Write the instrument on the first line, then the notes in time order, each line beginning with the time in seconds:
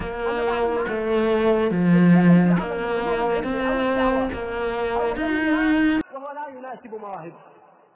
cello
0.00 A#3
0.88 A3
1.70 F3
2.59 A#3
3.43 C4
4.32 A#3
5.15 D#4